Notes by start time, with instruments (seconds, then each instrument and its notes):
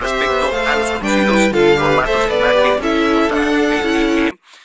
0.00 cello C4, viola G4, violin C5 E5
0.26 cello B3
0.49 cello A3, viola A4, violin F5
1.01 cello G3, viola D4, violin B4 G5
1.29 viola E4
1.51 cello D3, viola F4, violin A4 F5
1.76 viola G4, violin B4
2.02 cello A3, viola A4, violin C5 E5
2.28 cello B3, violin B4 D5
2.53 viola G4
2.78 cello C#4, viola E4, violin A4 E5
3.30 cello D4, viola D4, violin F#5
3.81 cello C#4, viola E4